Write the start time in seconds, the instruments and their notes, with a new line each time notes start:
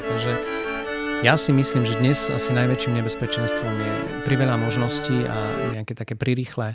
0.00 cello A3 C#4, clarinet A4, violin E5
0.21 cello B3 D4
0.42 cello C#4 E4, violin G5
0.63 cello A3 C#4
0.83 cello D4, violin F#5
1.25 cello A3 C#4, violin E5
3.25 cello D4 F4, violin D5
3.64 cello C#4 E4, violin E5
4.07 cello D4, violin F#5
4.51 cello D3
5.32 cello A3 C#4, violin E5
5.53 clarinet G4